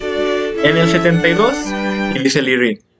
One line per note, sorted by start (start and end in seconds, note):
0.00 0.55 D4
0.00 0.53 F#4
0.00 1.64 A4
0.00 0.54 D5
0.54 1.10 C#4
0.54 1.09 E4
0.54 1.09 E5
1.09 2.16 D4
1.09 1.64 D4
1.09 1.64 F#5
1.64 2.16 G3
1.64 2.16 B4
1.64 2.16 G5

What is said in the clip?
En el 72, y dice Leary